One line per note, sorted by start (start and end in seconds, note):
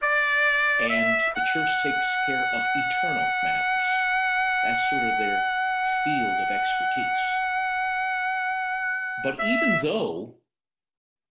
0.01 0.88 D5
0.88 1.33 E5
1.35 9.37 F#5
9.37 9.82 E5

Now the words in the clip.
and the church takes care of eternal matters. That's sort of their field of expertise. But even though